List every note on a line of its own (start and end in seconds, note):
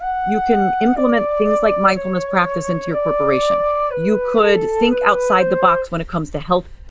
0.00 0.96 F#5
0.96 1.94 D5
1.94 2.93 C#5
2.93 3.91 D5
3.91 4.40 B4
4.42 4.90 A4
4.90 5.37 B4
5.37 5.87 C5